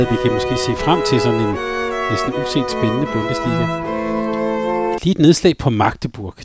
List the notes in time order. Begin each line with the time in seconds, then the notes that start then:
0.00 B3 F#4 B4 D#5
0.77 G#3 G#4 E5
1.53 A#3 F#4 C#5 F#5
1.90 E5
2.31 B3 B4 D#5
2.68 A3
3.05 G#3 E4 E5
3.44 E3
3.85 A3 C5
4.24 A4
4.62 F4